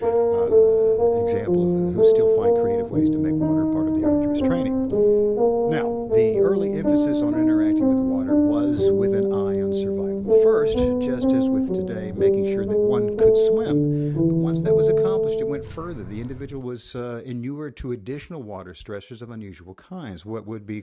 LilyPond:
\new Staff \with { instrumentName = "tuba" } { \time 4/4 \tempo 4 = 123 ais4 a4 ais4 f4 | a4 ais4 dis4 dis'4~ | dis'16 d'8. c'4 gis4 ais4~ | ais8 a8 g4 d'4 dis'4 |
c'4 d'4 g2~ | g4 a4 b4 c'4 | fis4 g4 gis4 a4 | d4 e4 a2 | }